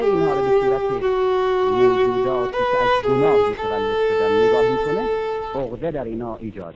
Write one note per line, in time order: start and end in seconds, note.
0.00 1.00 G4
1.00 2.52 F#4
2.52 3.02 B4
3.02 3.53 G#4
3.56 5.60 A4